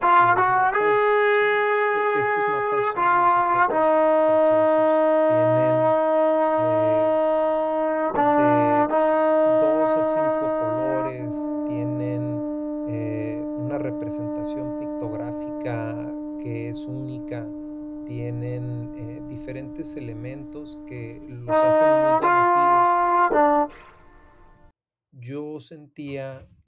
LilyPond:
\new Staff \with { instrumentName = "trombone" } { \time 4/4 \tempo 4 = 81 f'8 fis'8 gis'2. | f'4 dis'2.~ | dis'2. d'4 | dis'2. d'4~ |
d'1~ | d'1~ | d'1~ | d'4 dis'4 f'4. d'8 | }